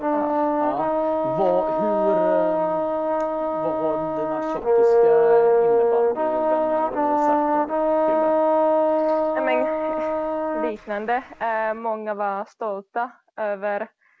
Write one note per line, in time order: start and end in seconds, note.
0.00 0.77 D4
0.77 4.61 D#4
4.63 6.15 A#3
6.15 6.92 D#4
6.93 7.67 D4
7.67 10.75 D#4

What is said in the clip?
Ja. ja. Vad, hur, um vad har dina tjeckiska innebandyvänner sagt då, till dig? Men, liknande. Eh, många var stolta över